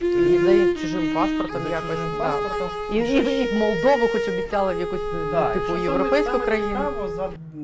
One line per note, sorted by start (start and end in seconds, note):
0.01 0.75 F4
0.75 1.48 D#4
1.48 2.98 G#4
3.00 4.50 A#4
4.51 7.32 G#4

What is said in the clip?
І Він за чужим паспортом за якось. чужим да. паспортом. І, і, що і в Молдову, хоч обіцяли в якусь ну, Да, типу що європейську саме, країну. Цікаво, за